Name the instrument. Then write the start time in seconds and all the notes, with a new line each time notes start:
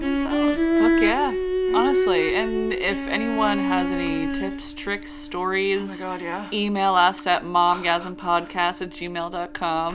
viola
0.01 C#4
0.30 D4
0.56 E4
1.14 F#4
2.88 C#4
4.60 D4